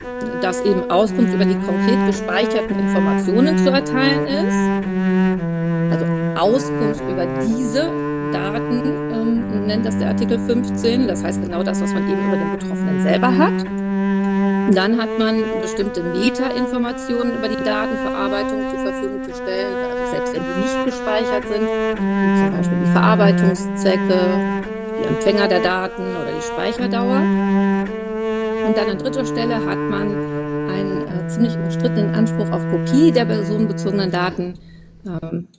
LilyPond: \new Staff \with { instrumentName = "cello" } { \time 4/4 \tempo 4 = 56 b4 fis8 g8 a8 g8 fis8 d8 | g8 fis8 e4 d8 c8 d4~ | d8. g,2 g4 fis16~ | fis8. g4 a4 b4 c'16~ |
c'2 b4 c'8 b8 | a8 g8 f4 g4 a4 | ais4 g4 a4 d4~ | d4 e2. | }